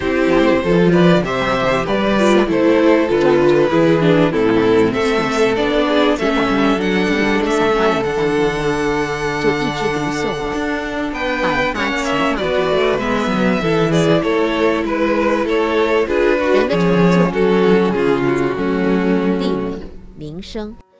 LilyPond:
<<
  \new Staff \with { instrumentName = "violin" } { \time 4/4 \tempo 4 = 97 c''4. d''8 e''4 d''4 | c''4 b'2 a'4 | e''4 d''4 e''4 fis''4 | e''4 fis''2.~ |
fis''2 g''4 fis''8 e''8 | d''4 e''4. d''8 cis''4 | b'4 cis''4 b'4 cis''4 | a'4 gis'8 fis'2~ fis'8 | }
  \new Staff \with { instrumentName = "violin" } { \time 4/4 g'4 a'8 b'8 c''4 b'4 | a'2 gis'4 e'4 | a'4. gis'8 a'2~ | a'1~ |
a'2 b'4 cis''4 | b'2 a'8 gis'8 a'4 | b'4 a'4 gis'8 fis'8 gis'4 | fis'4 f'4 cis'2 | }
  \new Staff \with { instrumentName = "viola" } { \time 4/4 e'4 f'4 g'4. f'8 | e'4 f'4 e'8 d'8 c'4~ | c'4 d'4 cis'4 d'4~ | d'8 cis'8 d'2.~ |
d'2. cis'4 | fis'4 b4 e'2~ | e'2 f'8 fis'8 cis'4~ | cis'2 a2 | }
  \new Staff \with { instrumentName = "cello" } { \time 4/4 c'4 f4 c4 g4 | a4 d4 e4 a,4 | a4 b4 a8 g8 fis8 g8 | a4 d2.~ |
d4 d'4 b4 ais4 | b8 a8 gis8 fis8 e4 a4 | gis4 a4 d'4 f4 | fis4 cis4 fis2 | }
>>